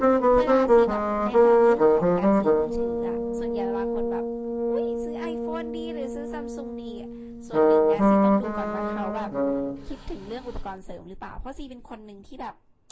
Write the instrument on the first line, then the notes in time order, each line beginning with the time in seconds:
bassoon
0.00 C4
0.20 B3
0.46 C4
0.67 A#3
0.86 G#3
1.32 A#3
1.78 D#3
2.00 F3
2.21 G3
2.43 D#3
2.65 A#3
7.52 D#3
7.97 G3
8.41 G#3
9.30 C#3